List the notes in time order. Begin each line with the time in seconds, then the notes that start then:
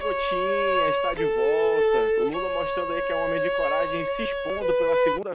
0.00 C#5
1.16 A4
2.32 C#5
4.61 B4